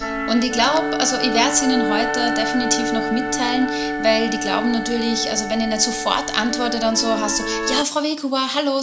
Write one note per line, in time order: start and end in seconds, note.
0.00 0.45 A3
0.00 0.45 C#4
0.00 7.34 A4
0.00 0.46 E5
0.47 6.46 D3
0.47 6.88 D4
0.47 6.92 F#5
6.46 6.92 D4
6.88 7.38 C#4
6.88 7.80 E4
6.88 7.82 A5
7.37 7.82 A3
7.37 7.82 C#5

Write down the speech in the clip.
Und ich glaube, also ich werde es Ihnen heute definitiv noch mitteilen, weil die glauben natürlich, also wenn ich nicht sofort antworte, dann so hast du, ja, Frau Weghuber, hallo,